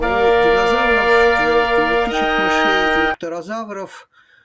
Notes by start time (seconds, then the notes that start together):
0.00 A#3 A#4 D5 F5
2.08 D#4 D#5 G5